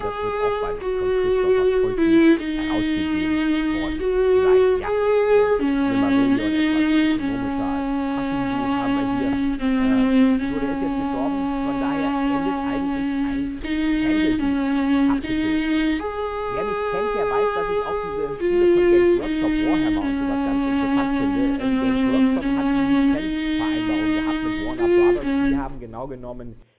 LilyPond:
\new Staff \with { instrumentName = "viola" } { \time 4/4 \tempo 4 = 75 gis'4 fis'4. e'8 dis'4~ | dis'4 fis'4 gis'4 cis'4 | dis'4 cis'2. | c'4 cis'2.~ |
cis'4 dis'4 cis'4 dis'4 | gis'2. f'4 | dis'4 cis'2 c'4 | cis'4 dis'2 f'8 cis'8 | }